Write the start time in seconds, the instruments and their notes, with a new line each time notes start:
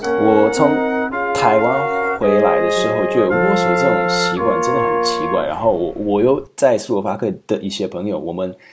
0.00 tuba A#3, trombone C#4, horn A#4, trumpet F#5
0.55 tuba C4, trombone D#4
1.10 tuba C#4, trombone F4, horn G#4, trumpet F5
1.64 trombone F#4, horn A#4
2.21 tuba G#3, trombone G#4, horn C5, trumpet D#5
2.74 tuba F#3
3.30 tuba F3, trombone A4, trumpet F5
4.36 tuba A#3, trombone F4, horn A#4, trumpet C#5